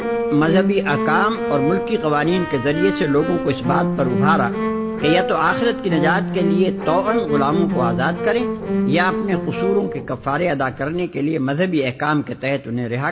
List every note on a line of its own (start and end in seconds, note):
0.00 0.43 A#3
0.43 0.89 G3
0.89 1.34 A3
1.35 2.25 A#3
2.28 2.72 D#4
2.72 3.17 D4
3.17 3.63 C4
3.64 4.07 F3
4.07 4.53 G3
4.54 4.99 A3
5.00 5.45 B3
5.45 5.89 C4
5.89 6.35 F3
6.35 6.80 G3
6.83 7.04 C4
7.04 7.27 A#3
7.27 7.50 A3
7.50 7.70 G3
7.70 8.15 F3
8.15 8.38 A#3
8.38 8.61 A3
8.65 9.08 G3
9.08 9.30 A3
9.30 9.52 F3
9.52 9.97 A#3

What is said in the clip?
مذہبی اقام اور ملکی قوانین کے ذریعے سے لوگوں کو اس بات پر ابھارا کہ یا تو آخرت کی نجات کے لیے توأن غلاموں کو آزاد کریں یا اپنے قصوروں کے کفارے ادا کرنے کے لیے مذہبی احکام کے تحت انہیں رہا